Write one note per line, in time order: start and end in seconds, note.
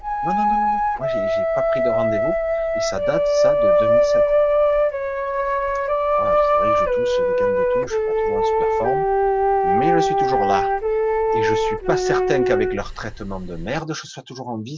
0.00 0.98 G#5
0.99 2.94 E5
2.94 4.90 D5
4.90 5.87 C#5
5.87 6.86 D5
6.86 7.84 B4
7.89 8.83 A4
8.83 10.80 G4
10.81 11.79 A4
11.81 12.79 F#4